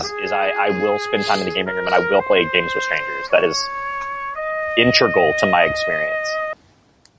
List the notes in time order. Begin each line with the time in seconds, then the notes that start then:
0.02 G#4
1.66 A#4
2.19 C5
3.29 C#5
4.35 D#5